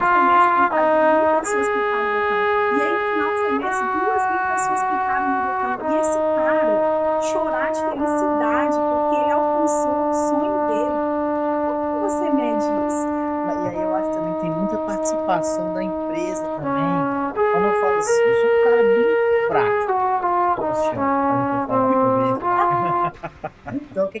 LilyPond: \new Staff \with { instrumentName = "trombone" } { \time 4/4 \tempo 4 = 83 f'4 dis'4 gis'2~ | gis'4 fis'2. | dis'2. d'4~ | d'1~ |
d'2. dis'4~ | dis'2. cis'4 | gis'4 ais'2 gis'8 fis'8 | f'8 dis'8 cis'4 c'4 f'4 | }